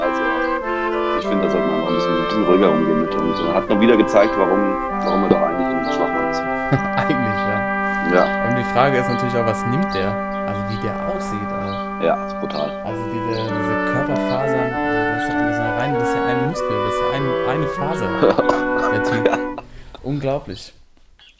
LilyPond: <<
  \new Staff \with { instrumentName = "flute" } { \time 4/4 \tempo 4 = 98 c''4. d''8 e''4 d''4~ | d''2 c''2 | d''4 e''2 d''4~ | d''1~ |
d''1~ | d''4 b'4 d''4 e''4 | fis''2. d''4 | cis''2 b'2 | }
  \new Staff \with { instrumentName = "oboe" } { \time 4/4 g'4 a'8 b'8 c''2~ | c''4 b'4 g'2~ | g'1~ | g'1~ |
g'1~ | g'2 a'4 b'8 a'8~ | a'4. b'8 cis''4 b'4~ | b'4 ais'4 fis'2 | }
  \new Staff \with { instrumentName = "clarinet" } { \time 4/4 e'4 f'4 g'4 a'4 | g'4. f'8 e'2 | b4 c'2 b4~ | b1~ |
b1~ | b4 e'4 d'4. cis'8 | d'2 cis'4 fis'4 | g'4 fis'8 e'8 d'2 | }
  \new Staff \with { instrumentName = "bassoon" } { \time 4/4 c'8 b8 a4 g4 f4 | g4 g,4 c4 c'4 | g4 c8 d8 e8 c8 g4~ | g1~ |
g1~ | g2 fis4 g8 a8 | d4 d'4 ais4 b4 | e4 fis4 b,2 | }
>>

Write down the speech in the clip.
Also, ich finde, da sollte man einfach ein bisschen, ein bisschen ruhiger umgehen mit und äh, hat noch wieder gezeigt, warum, warum er doch eigentlich ein Schwachmann ist. Eigentlich, ja. Ja, Und die Frage ist natürlich auch, was nimmt der? Also wie der aussieht, Alter. ja, brutal. Also diese, diese Körperfasern, also das ist ja, das ist ja rein, das ist ja ein Muskel, das ist ja ein, eine Faser, der Typ. Unglaublich.